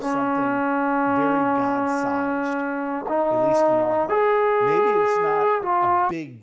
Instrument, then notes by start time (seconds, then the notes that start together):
trombone
0.00 C#4
3.08 D#4
4.09 G#4
5.62 F4